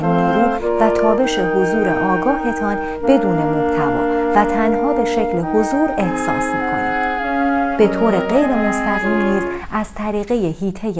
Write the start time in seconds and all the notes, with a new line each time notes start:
0.00 A3 C4 C5 F5
0.59 A#3 F4 A#4 D5
1.18 D#3 D#4 G5
3.00 A#3 D4 F5
5.39 D#4 G5
5.99 C4 G#4 G#5
6.59 F#5
7.18 C#4 F5
7.79 F#3 A#4 D#5
8.10 C4
8.27 A#3
8.40 G#3 C4 G#4
8.99 C#3 F4 C#5